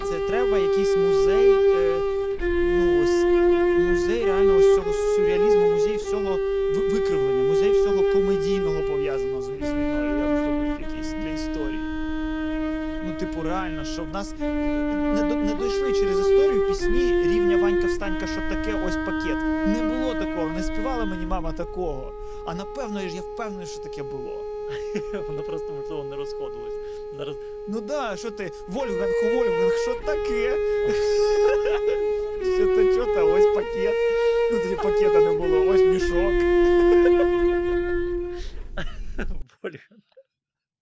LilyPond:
\new Staff \with { instrumentName = "viola" } { \time 4/4 \tempo 4 = 50 g'2 f'4. g'8 | gis'4 g'2. | d'4 dis'2. | d'4 g'4 f'4 dis'4~ |
dis'2 gis'2~ | gis'1 | ais'4 gis'2 fis'8 gis'8 | ais'4 gis'8 fis'8 f'2 | }